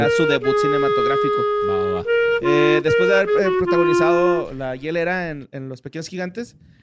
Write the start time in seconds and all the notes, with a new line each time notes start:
0.00 A#4
0.41 G#4
2.04 A#4
2.41 F4
2.83 A#4
3.24 G#4
3.42 F#4
3.64 F4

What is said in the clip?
debut. su debut cinematográfico. Va, va, va. Eh, después de haber eh, protagonizado la hielera en, en Los Pequeños Gigantes,